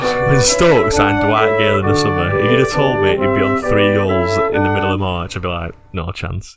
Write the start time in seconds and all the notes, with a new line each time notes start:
0.00 B3 F#4 B4 D5
0.47 C#4 E4 E5
0.69 A4
0.91 D4 F#5
1.14 D5
1.34 A3 E4 C#5 E5
1.81 D3 F#4 A4 D5
2.26 G3 G4 B4
2.46 A3
2.71 B3 D4 G4
2.96 G3
3.16 C4 E5
3.61 B3 G4 B4 D5
4.04 C#4 E4 A4 E5
4.51 D4 F#5